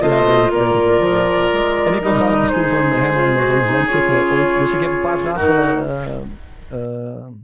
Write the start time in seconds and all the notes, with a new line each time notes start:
0.00 A3 F4 C5 D#5
0.50 A#3 A#4 D5
0.99 F3
1.53 G#3
2.01 G3 D#4 D#5
2.48 G#3 G#4 C5
3.14 F4
3.35 F#4
3.63 D#4
3.86 C#3 F4 C#5
5.33 D#3 D#4 F#4 A#4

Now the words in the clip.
Ja, weet ik, weet ik, weet ik, weet ik, Thomas. En ik wil graag op de stoel van Herman van der Zand zitten ooit. Dus ik heb een paar vragen eh,